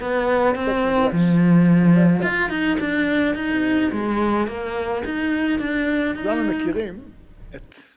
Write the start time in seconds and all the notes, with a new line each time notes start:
0.00 B3
0.55 C4
1.12 F3
2.21 F4
2.49 D#4
2.80 D4
3.35 D#4
3.92 G#3
4.47 A#3
5.05 D#4
5.59 D4
6.15 D#4